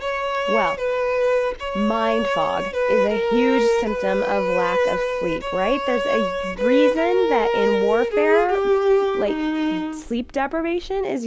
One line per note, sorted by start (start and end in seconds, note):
0.00 0.77 C#5
0.77 1.54 B4
1.59 2.72 C#5
2.72 3.09 B4
3.09 3.86 A#4
3.86 5.40 B4
5.41 6.56 C#5
6.58 6.95 B4
6.95 8.10 A#4
8.10 8.49 G#4
8.49 9.26 G4
9.26 10.03 D#4